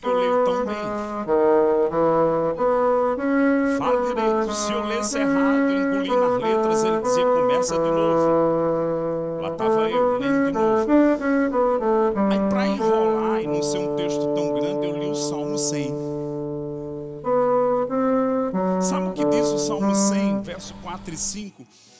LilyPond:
\new Staff \with { instrumentName = "bassoon" } { \time 4/4 \tempo 4 = 94 b4 gis4 dis4 e4 | b4 cis'4 b8 a8 gis4 | cis'4. b8 a4 b4 | e2. a8 b8 |
cis'8 a8 d'8 cis'8 b8 a8 g4 | a4 d2.~ | d2. b4 | c'4 fis4 d4 g4 | }